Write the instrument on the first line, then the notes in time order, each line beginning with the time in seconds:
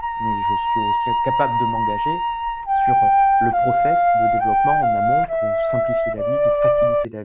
flute
0.00 A#5
2.65 G5
3.52 F5
4.40 G5
4.82 F5
5.28 E5
6.16 D5